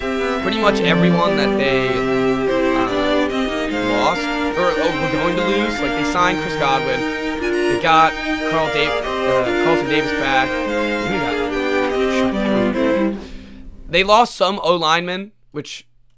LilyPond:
<<
  \new Staff \with { instrumentName = "violin" } { \time 4/4 \tempo 4 = 146 e''2 d''2 | e''2 c''4 d''4 | dis''4 f''2 g''4~ | g''4 f''2 g''4~ |
g''2 gis''16 ais''8. g''4~ | g''4 f''4 dis''4 f''4 | g''2 f''2 | g''4 dis''4 d''4 c''4 | }
  \new Staff \with { instrumentName = "violin" } { \time 4/4 g'4 a'2 g'4~ | g'1~ | g'4 c''4 ais'2 | c''2 ais'2~ |
ais'1 | dis''4 d''4 c''4 ais'4~ | ais'4 c''2 ais'8 gis'8 | g'2~ g'8 f'8 e'4 | }
  \new Staff \with { instrumentName = "viola" } { \time 4/4 c'2. b4 | c'2 e'4 d'4 | c'8 dis'4. d'4 dis'4~ | dis'2 d'4 dis'4~ |
dis'2 f'4 dis'4~ | dis'8 ais'4 gis'8 g'4 f'4 | dis'2. d'4~ | d'4 c'4 b4 c'8 e'8 | }
  \new Staff \with { instrumentName = "cello" } { \time 4/4 c'8 b8 a8 g8 f4 g4 | c2 c'4 b4 | c'8 ais8 gis4 ais4 dis'8 d'8 | c'8 ais8 gis4 ais4 dis4~ |
dis4 dis'4 d'4 dis'4~ | dis'4 ais4 c'4 d'4 | dis'8 d'8 c'8 ais8 gis4 ais4 | b4 c'4 g4 a8 g8 | }
>>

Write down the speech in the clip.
pretty much everyone that they uh lost or, we're going to lose. Like they signed Chris Godwin, they got Carl Dave uh, Carlton Davis back. They even got Breshad Perriman back. They lost some O linemen, which